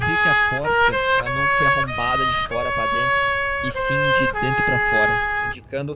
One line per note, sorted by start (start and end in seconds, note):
0.00 0.60 G#4
0.63 0.91 A#4
0.91 1.22 C5
1.25 1.87 C#5
1.87 2.49 D#5
2.50 3.73 C#5
3.74 4.33 C5
4.33 5.55 G#4